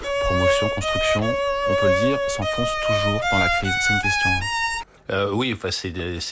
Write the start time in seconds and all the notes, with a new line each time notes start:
0.03 C#5
0.81 D#5
1.21 C#5
2.41 D#5
3.22 F5
3.64 F#5
4.03 G#5
4.41 A#5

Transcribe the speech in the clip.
promotion, construction, on peut le dire, s'enfonce toujours dans la crise. C'est une question. Hein. Euh, oui, enfin, c'est